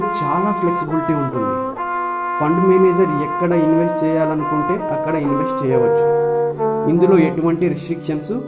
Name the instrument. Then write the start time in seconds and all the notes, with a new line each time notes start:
trombone
0.00 F4
0.90 E4
1.32 C4
1.77 F4
3.51 D#4
4.38 F4
4.78 D#4
5.26 C4
5.68 A#3
6.55 A3
6.94 F3